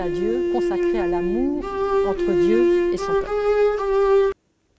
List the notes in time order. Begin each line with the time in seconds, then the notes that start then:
0.00 F4
1.62 G4
2.16 F4
2.97 G4
3.26 G#4
3.77 G4